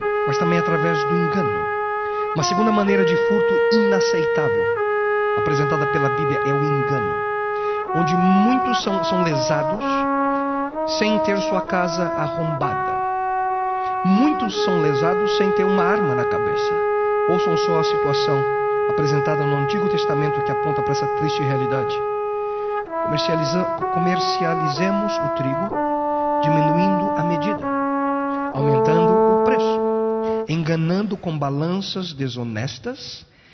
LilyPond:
\new Staff \with { instrumentName = "trombone" } { \time 4/4 \tempo 4 = 63 gis'2~ gis'8 f'8 ais'4~ | ais'4 gis'2.~ | gis'16 fis'4 e'8 dis'8 cis'4 dis'8.~ | dis'16 e'4 fis'2 gis'8.~ |
gis'1~ | gis'1 | e'4 fis'4 e'4 d'4~ | d'4 cis'4 a2 | }